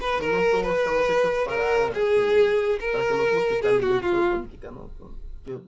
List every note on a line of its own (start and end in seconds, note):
0.00 0.21 B4
0.21 0.62 A#4
0.62 1.48 B4
1.48 1.91 A#4
1.94 2.79 G#4
2.80 3.62 A#4
3.62 3.82 G#4
3.82 4.02 F#4
4.02 4.45 F4